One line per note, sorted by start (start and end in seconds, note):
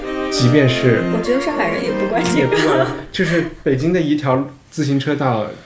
0.00 0.33 C4
0.00 0.33 D#4
0.00 0.60 G4
0.00 1.24 D#5
0.33 0.63 A#3
0.33 0.63 D4
0.63 0.93 A3
0.63 1.23 C4
0.63 1.84 F4
0.95 1.23 F3
1.23 1.53 A#3
1.23 2.44 A#3
1.23 1.84 C#5
1.54 1.83 G#3
1.83 2.13 G3
1.83 2.12 D#4
1.83 2.12 C5
2.12 2.44 F3
2.12 2.42 F4
2.12 3.02 A#4
2.44 2.73 D#3
2.44 3.04 D#4
2.44 3.04 G4
2.73 3.03 C#3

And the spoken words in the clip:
即便是我觉得上海人也不关这个。也不管，就是北京的一条自行车道，